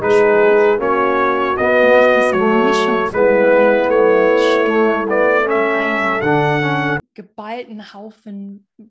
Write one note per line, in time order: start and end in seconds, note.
0.00 0.78 G#3
0.00 0.78 D#4
0.00 0.79 G#4
0.00 0.80 B4
0.78 1.56 A#3
0.78 1.56 C#4
0.78 3.13 F#4
0.78 1.56 C#5
1.56 2.32 B3
1.56 2.37 B3
1.56 2.32 D#5
2.32 3.10 F#3
2.32 3.12 A3
2.32 3.10 C#5
3.11 3.87 G#3
3.11 4.67 B3
3.11 5.47 E4
3.11 3.89 B4
3.87 6.21 A3
3.87 5.06 C#5
4.67 5.06 A3
5.08 5.44 B3
5.08 5.48 D5
5.44 6.22 C#4
5.44 7.00 A4
5.44 6.21 E5
6.21 6.99 D3
6.21 6.61 D4
6.21 6.99 F#5
6.61 7.00 C#4